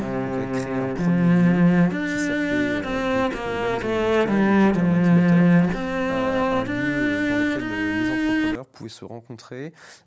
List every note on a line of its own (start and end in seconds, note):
0.00 0.95 C3
0.98 1.90 F3
1.90 2.83 D4
2.83 3.31 C4
3.33 3.81 A#3
3.81 4.28 A3
4.28 4.74 G3
4.74 5.69 F3
5.74 6.66 C4
6.66 7.59 D4
7.59 8.55 D#4